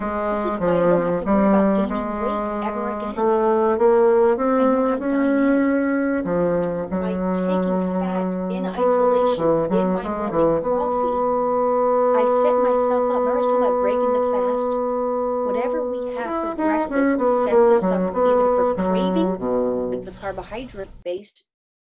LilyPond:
\new Staff \with { instrumentName = "bassoon" } { \time 4/4 \tempo 4 = 96 gis4 f4 g4 gis4~ | gis4 a4 ais4 c'4 | cis'2 f4 fis4~ | fis2 b4 e8 fis8 |
gis8 e8 b2.~ | b1~ | b2 e'8 dis'8 cis'8 b8 | ais8 fis8 b4 fis4 b,4 | }